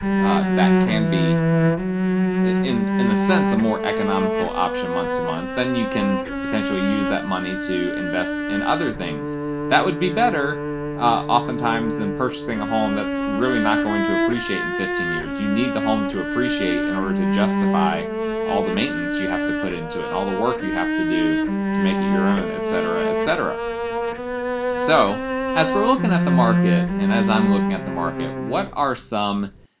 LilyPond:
\new Staff \with { instrumentName = "cello" } { \time 4/4 \tempo 4 = 67 g8 fis8 e4 fis4 g4 | a4 b4 c'4 cis'4 | d'2 d2~ | d2 cis'4 d'8 e'8 |
f'4 cis'4 d'4 g4 | a4 d'4 ais4 dis'4 | g4 a4 ais4 b4 | c'4 f4 g4 c4 | }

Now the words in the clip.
uh, that can be in in a sense a more economical option month to month then you can potentially use that money to invest in other things. That would be better uh, oftentimes than purchasing a home that's really not going to appreciate in 15 years. You need the home to appreciate in order to justify all the maintenance you have to put into it and all the work you have to do to make it your own etc etc so as we're looking at the market and as i'm looking at the market what are some